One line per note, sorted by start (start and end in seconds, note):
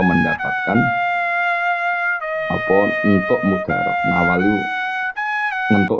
0.00 0.37 G#5
0.38 0.74 F#5
0.74 2.20 F5
2.21 3.67 D#5
3.68 4.38 F5
4.38 5.12 F#5
5.15 5.51 G#5
5.51 5.88 F#5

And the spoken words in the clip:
mendapatkan apa untuk mudaroh nawali ngentuk